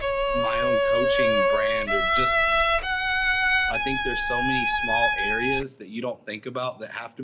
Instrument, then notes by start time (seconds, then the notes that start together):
violin
0.00 C#5
1.87 E5
2.82 F#5
3.73 G#5